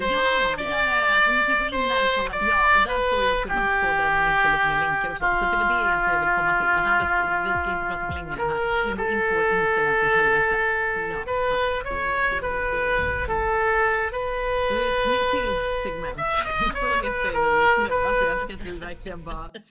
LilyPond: \new Staff \with { instrumentName = "oboe" } { \time 4/4 \tempo 4 = 104 c''4 d''2 c''4 | d''4 b'4 g'2~ | g'4 f'2.~ | f'2~ f'8 ais'4 a'8~ |
a'2.~ a'8 b'8~ | b'8 cis''4 b'4. a'4~ | a'8 b'2.~ b'8 | e''8 dis''8 cis''8 b'8 ais'4 b'4 | }